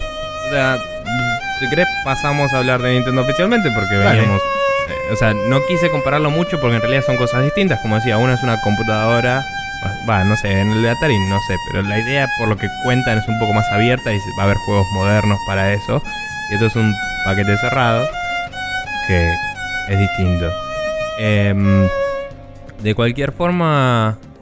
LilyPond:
\new Staff \with { instrumentName = "violin" } { \time 4/4 \tempo 4 = 86 dis''4. f''8 g''4 gis''4 | dis''4 f''4 cis''4 c''4~ | c''4 d''2 g''4~ | g''2~ g''8 gis''8 ais''4~ |
ais''4 gis''4 fis''4 f''4 | ais''2. gis''4 | fis''4 f''8 dis''8 f''8 fis''8 gis''4 | fis''8 f''8 dis''2 cis''4 | }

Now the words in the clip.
o sea, si querés, pasamos a hablar de Nintendo oficialmente, porque veníamos. Eh, o sea, no quise compararlo mucho porque en realidad son cosas distintas. Como decía, una es una computadora. Va, no sé, en el de Atari no sé, pero la idea por lo que cuentan es un poco más abierta y va a haber juegos modernos para eso. Y esto es un paquete cerrado que es distinto. Em, de cualquier forma,